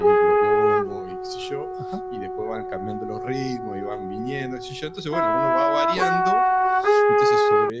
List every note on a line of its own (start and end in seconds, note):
0.00 0.84 G#4
0.84 5.11 F#4
5.11 5.97 E4
5.99 6.84 F#4
6.84 7.69 G#4